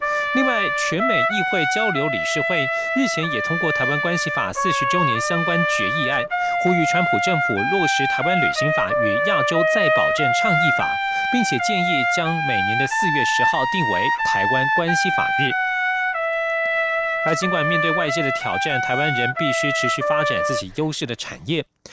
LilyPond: \new Staff \with { instrumentName = "trumpet" } { \time 4/4 \tempo 4 = 93 d''4. e''8 fis''4 e''4~ | e''4 d''2 cis''4 | d''4.~ d''16 f''2 g''16~ | g''8. f''8 dis''8 d''4 dis''4 f''16~ |
f''8. g''4~ g''16 f''4 g''4 | a''4 ais''4 a''4 g''4 | fis''4 e''2 d''4 | e''8 fis''16 g''16 fis''4 e''4 d''4 | }